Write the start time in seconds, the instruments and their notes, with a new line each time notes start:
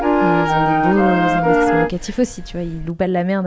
0.00 bassoon D4, clarinet F4, oboe A#4, flute G#5
0.47 clarinet D#4, bassoon D#4, flute G5
0.93 bassoon G#3, oboe C5, flute F5
1.41 bassoon A#3, clarinet D4, oboe A#4
1.66 oboe G#4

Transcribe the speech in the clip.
ils ont des beaux investissements locatifs aussi, tu vois, ils louent pas de la merde